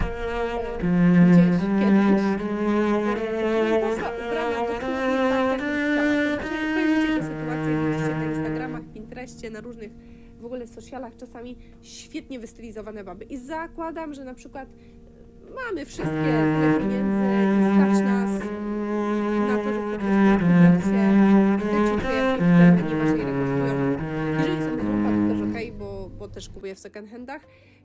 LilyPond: \new Staff \with { instrumentName = "cello" } { \time 4/4 \tempo 4 = 75 ais4 f4 g4 gis4 | a4 ais4 c'4 d'4 | dis'4 dis2 ais4~ | ais1~ |
ais1 | dis4 g2 gis4~ | gis4 g8 f8 g4 gis8 c'8 | f8 dis8 cis4 dis4 gis,4 | }